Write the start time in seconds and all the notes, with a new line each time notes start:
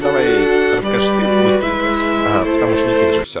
0.00 D4 F#4 A4 F#5
0.81 G3 G4 B4 D5
1.25 F#4
1.60 G#3 E4 E5
2.41 A3 A4 C5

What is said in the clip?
давай расскажешь ты быстренько, а, потому что Никита же все